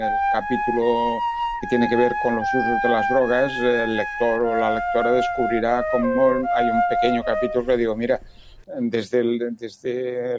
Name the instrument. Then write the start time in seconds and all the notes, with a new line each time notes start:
flute
0.00 G5
0.39 G#5
0.80 A#5
1.60 G#5
2.40 G5
3.20 G#5
4.42 F5
5.66 D#5
6.02 C5
6.42 F5
7.21 D#5